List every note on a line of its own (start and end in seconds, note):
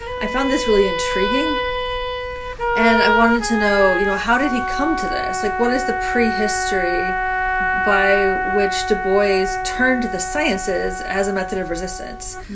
0.00 2.55 B4
2.58 3.39 A#4
3.39 4.25 G#4
4.28 12.42 F#4